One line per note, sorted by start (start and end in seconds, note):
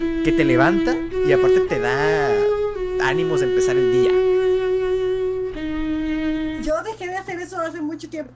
0.00 1.10 E4
1.11 1.66 F#4
1.68 2.75 G#4
2.75 5.53 F#4
5.55 6.66 D#4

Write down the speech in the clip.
Que te levanta y aparte te da ánimos de empezar el día. Yo dejé de hacer eso hace mucho tiempo.